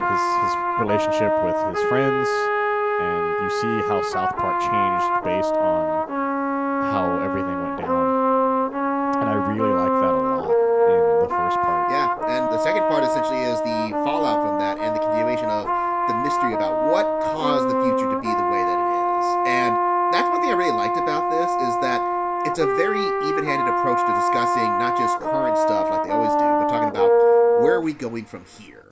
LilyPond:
\new Staff \with { instrumentName = "trombone" } { \time 4/4 \tempo 4 = 69 f'4 dis'4 gis'2~ | gis'8. fis'16 f'4 dis'4 cis'4~ | cis'4 c'4 cis'4 c'4 | ais4 f'4 dis'2 |
d'4 dis'4 f'4 dis'4 | c'4 f'2.~ | f'2 g'4 f'4~ | f'4 dis'4 d'4 ais4 | }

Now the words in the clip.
his his relationship with his friends, and you see how South Park changed based on how everything went down, and I really like that a lot in the first part. Yeah, and the second part essentially is the fallout from that and the continuation of the mystery about what caused the future to be the way that it is. And that's one thing I really liked about this is that it's a very even-handed approach to discussing not just current stuff like they always do, but talking about where are we going from here?